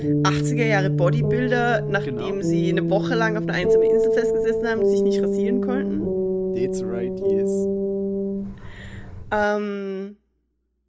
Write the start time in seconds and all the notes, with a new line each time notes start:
0.00 D3
1.22 G#3
2.41 E3
3.62 A3
4.76 G3
6.03 F#3
7.21 G3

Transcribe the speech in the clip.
80er Jahre Bodybuilder, nachdem Genau. sie eine Woche lang auf einer einsamen Insel festgesessen haben und sich nicht rasieren konnten. That's right, yes. Ähm,